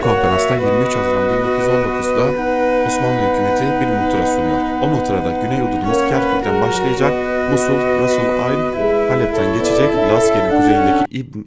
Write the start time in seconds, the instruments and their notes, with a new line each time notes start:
0.00 tuba A#3, cello F#4, violin C#5, flute F#5
0.31 flute E5
0.58 tuba B3, violin B4, flute D#5
2.31 cello D#4, flute F#5
5.83 tuba A#3, cello C#4, violin C#5
6.13 violin B4
6.41 tuba G#3, cello F#4, violin A#4
6.71 tuba F#3
6.98 tuba B3, violin B4, flute D#5
8.73 tuba G#3, cello E4, flute E5
9.31 tuba A3, violin A4, flute C#5
9.59 tuba B3, flute D5
9.93 tuba C#4, flute E5
10.49 cello D4, tuba D4, flute F#5
10.75 cello C#4